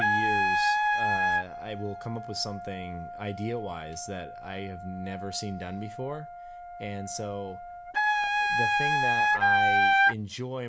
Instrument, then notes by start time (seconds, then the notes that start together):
trumpet
0.00 G#5
1.44 F5
7.94 G#5
9.40 G5